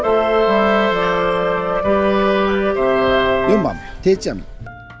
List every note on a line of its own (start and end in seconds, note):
0.00 0.46 A3
0.00 1.82 A4
0.00 1.83 C5
0.00 0.93 E5
0.46 0.90 G3
0.90 1.81 F3
0.90 2.74 D5
1.82 2.73 G3
1.82 3.66 G4
1.82 2.74 B4
2.74 3.66 C3
2.74 3.66 C5
2.74 3.65 E5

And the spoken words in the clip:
あー4番かな。4番定置網。